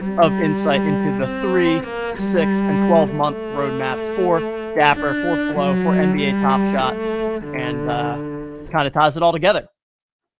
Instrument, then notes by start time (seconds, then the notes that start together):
cello
0.00 G3
1.22 C4
1.83 A#3
2.18 G3
3.07 A3
4.95 D4
5.55 F#3
6.17 G3
6.80 A3
7.41 D3